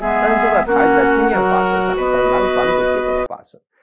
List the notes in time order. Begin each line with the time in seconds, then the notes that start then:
0.00 G#3 B3 G#4 E5
0.65 A#3 C#4 F#4 F#5
1.31 F#3 F#4 A#4
1.96 B3 B4 D#5